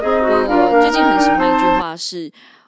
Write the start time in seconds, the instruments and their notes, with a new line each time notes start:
0.00 bassoon C4, oboe D#4, clarinet G#4, flute D#5
0.21 clarinet F#4
0.46 bassoon D4, clarinet F4, oboe A#4, flute F5
0.70 bassoon A#3, clarinet D4
0.91 clarinet D#4, bassoon D#4, flute G5
1.14 bassoon D4
1.36 bassoon C4, oboe C5, flute A5